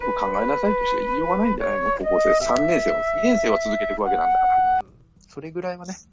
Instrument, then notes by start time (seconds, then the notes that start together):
flute
0.00 B4
1.58 C#5
2.02 D#5
2.40 E5
4.02 F#5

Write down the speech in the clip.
分考えなさいとしか言いようがないんじゃないの？高校生。3年生は、2年生は続けていくわけなんだから。うん、それぐらいはね、